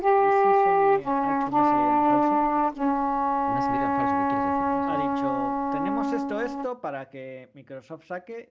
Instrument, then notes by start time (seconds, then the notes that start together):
saxophone
0.00 G4
1.01 C#4
1.49 D4
2.72 C#4